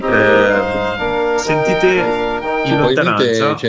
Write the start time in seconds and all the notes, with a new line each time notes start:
0.00 C4 D#4 G4 D#5
0.25 A#3
0.48 G#3 C5 F5
0.96 A#3 D4 A#4
1.44 D#3 D#4 G5
1.93 A#2 D4 F5
2.40 D#3 D#4 G5
2.68 D4